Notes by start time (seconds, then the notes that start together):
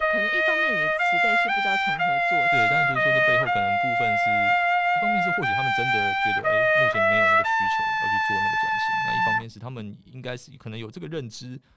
0.00 D#5
0.98 F5
1.47 G5
1.98 F5
2.95 D#5
3.46 F5
5.42 G5
6.43 D#5
6.93 E5
7.44 A5